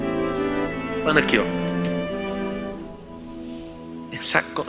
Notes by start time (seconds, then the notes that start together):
0.00 C4 E4 G4 E5
0.35 B3 D4
0.69 A3 C4 A4
1.04 G3
1.38 F3 D5
2.08 G3 B3 G4